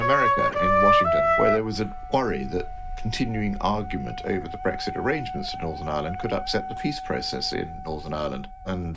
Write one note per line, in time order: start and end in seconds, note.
0.00 0.52 C#5
0.54 1.04 D5
1.04 1.56 E5
1.56 8.93 F#5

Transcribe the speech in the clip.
America, in Washington, where there was a worry that continuing argument over the Brexit arrangements in Northern Ireland could upset the peace process in Northern Ireland. And